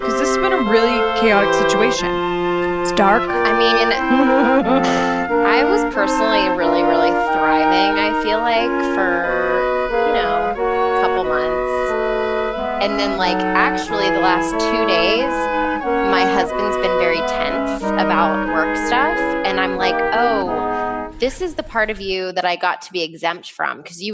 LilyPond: <<
  \new Staff \with { instrumentName = "flute" } { \time 4/4 \tempo 4 = 91 e''4 f''4 g''4 a''4~ | a''4 g''2 f''4~ | f''4 a''4 f''4 g''4 | ais''4 gis''4 dis''4 f''4 |
fis''4 dis''2 e''4 | fis''4 gis''4 e''4 gis''4 | fis''4 dis''4 e''4 dis''8 cis''8 | b'8 ais'8 b'4 ais'4 gis'4 | }
  \new Staff \with { instrumentName = "oboe" } { \time 4/4 c''1~ | c''8 d''16 e''16 d''4 c''8 ais'8 a'4 | ais'4 c''4 ais'2~ | ais'2 b'2 |
cis''4 b'2. | a'4 gis'4 cis''4 b'4 | cis''4 b'2 ais'4 | gis'2 g'4 dis'4 | }
  \new Staff \with { instrumentName = "clarinet" } { \time 4/4 g'4 a'4 g'4 f'4~ | f'2 e'4 c'4 | d'4 dis'4 f'4 dis'4~ | dis'4 f'4 fis'4 gis'4 |
fis'2. b8 cis'8 | dis'4 e'2~ e'8 dis'8 | cis'4 fis'4 b8 cis'8 dis'4~ | dis'4 e'8 cis'8 ais8 b16 cis'16 b4 | }
  \new Staff \with { instrumentName = "bassoon" } { \time 4/4 c'4 a4 e4 f4~ | f4 ais4 c'4 f4 | ais4 c'4 d'4 dis'4~ | dis'4 cis'4 b4 ais8 gis8 |
ais4 b4 a4 gis4 | fis4 e4 a4 gis4 | ais4 b4 gis4 g4 | gis4 cis4 dis4 gis,4 | }
>>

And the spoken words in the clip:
Because this has been a really chaotic situation. It's dark. I mean, I was personally really, really thriving, I feel like, for, you know, a couple months. And then, like, actually, the last two days, my husband's been very tense about work stuff. And I'm like, oh, this is the part of you that I got to be exempt from because you